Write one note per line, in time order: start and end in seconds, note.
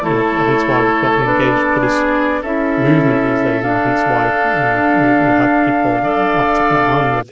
0.00 1.20 A3
0.00 1.21 E4
0.00 1.80 A4
0.00 1.23 C#5
1.23 2.42 B3
1.23 2.44 D4
1.23 2.43 D5
1.80 2.40 G#4
2.41 3.62 C#4
2.41 3.63 E4
2.41 6.01 A4
2.41 3.62 E5
3.62 7.22 D4
3.62 6.03 D4
3.62 7.22 F5
6.03 7.23 A4
6.03 7.23 D5